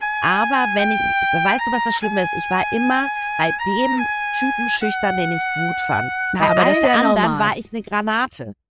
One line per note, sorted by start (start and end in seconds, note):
0.00 0.78 G#5
0.78 1.58 G5
1.58 1.98 A#5
2.01 3.59 G#5
3.59 3.98 A#5
3.98 4.78 G#5
4.80 6.39 F#5
6.39 7.19 D#5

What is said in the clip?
Aber wenn ich, weißt du, was das Schlimme ist? Ich war immer bei dem Typen schüchtern, den ich gut fand. Na, bei aber allen ja anderen normal. war ich eine Granate.